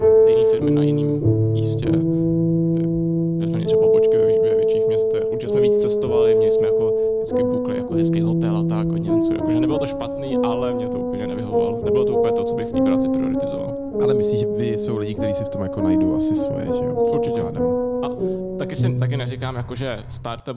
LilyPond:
\new Staff \with { instrumentName = "tuba" } { \time 4/4 \tempo 4 = 99 a4 d4 a,4 e4~ | e2 a2~ | a4 gis4 a2 | b4 e2 e'8 dis'8 |
cis'4 b2 ais8 gis8 | ais4 c'4 cis'4 gis4~ | gis4 cis'4 dis'4 cis'8 b8 | ais4 b4 fis4 b,4 | }